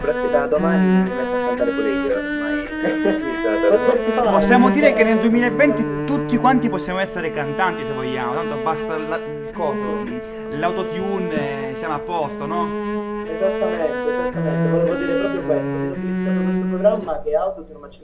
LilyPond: \new Staff \with { instrumentName = "cello" } { \time 4/4 \tempo 4 = 113 b4 fis4 b4 cis'4 | d'4 dis'4 e'4 b8 a8 | g4 a4 d2~ | d4 a2.~ |
a2 gis4 a4~ | a2. gis4~ | gis4 a4 b4 e4 | cis'4 cis4 fis2 | }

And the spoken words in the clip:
prossima, da domani mi metto a cantare pure io, ormai è deciso. possiamo dire che nel 2020 tutti quanti possiamo essere cantanti se vogliamo, tanto basta la, il coso, l'autotune, siamo a posto, no? Esattamente, esattamente, volevo dire proprio questo, viene utilizzato questo programma che è Autotune, ma ce